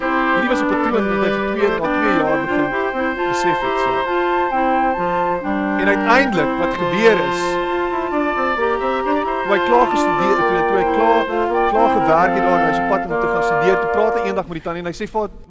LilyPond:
<<
  \new Staff \with { instrumentName = "flute" } { \time 4/4 \tempo 4 = 133 c''4 d''2. | g''2. a''4 | ais''4 a''4 g''4 a''4 | g''2. a''4~ |
a''2. ais''4~ | ais''4 a''2 g''4~ | g''4 f''8 g''4. f''4~ | f''4 d''2. | }
  \new Staff \with { instrumentName = "oboe" } { \time 4/4 g'4. a'8 b'4. c''8 | d''4 c''2.~ | c''1~ | c''4 ais'4 c''2~ |
c''2 d''4. e''8 | c''16 d''16 c''4. d''2 | c''4. d''8 c''8 ais'8 a'4~ | a'4 f'2. | }
  \new Staff \with { instrumentName = "clarinet" } { \time 4/4 e'4 d'4 g'2 | d'4 e'8 f'8 g'8 e'8 f'4 | g'4 f'4 e'4 f'4 | d'2 e'4 f'4~ |
f'2. g'4~ | g'4 f'2. | e'4 f'4 e'4 c'4~ | c'4 ais2. | }
  \new Staff \with { instrumentName = "bassoon" } { \time 4/4 c'4 b4 g4. a8 | b8 c'4 d'8 e'8 c'8 f'4 | e'4 f'4 c'4 f4 | g2 c'4 f4~ |
f4 f'8 e'8 d'8 c'8 ais8 c'8 | d'8 e'8 f'8 e'8 d'8 c'8 ais4~ | ais4 a8 ais8 c'4 f4~ | f4 ais2. | }
>>